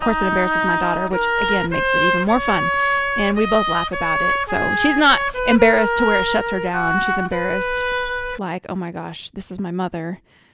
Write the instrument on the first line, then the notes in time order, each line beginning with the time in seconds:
oboe
0.00 D#4
1.11 A#4
1.70 C5
2.27 C#5
3.35 D#5
3.91 C#5
4.47 G#4
5.03 C#5
5.33 B4
5.58 A#4
6.72 F#4
7.31 B4